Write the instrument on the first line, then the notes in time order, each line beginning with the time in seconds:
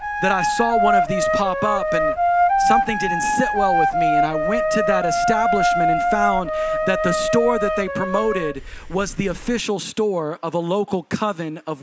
flute
0.00 G#5
0.69 F5
1.06 D#5
1.42 C#5
1.78 D#5
2.16 F5
2.48 G5
2.85 G#5
3.56 G5
3.92 F5
4.30 D#5
5.00 F5
6.43 D#5
7.85 C#5